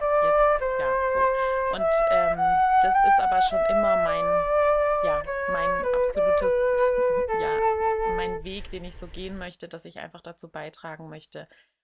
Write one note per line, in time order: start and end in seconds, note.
0.00 0.58 D5
0.60 1.76 C5
1.76 2.35 E5
2.35 2.93 F#5
2.93 3.19 G5
3.19 3.48 F#5
3.50 4.06 E5
4.06 5.23 D5
5.26 5.83 C#5
5.83 6.12 B4
6.15 6.41 D5
6.41 7.27 B4
7.27 8.44 A4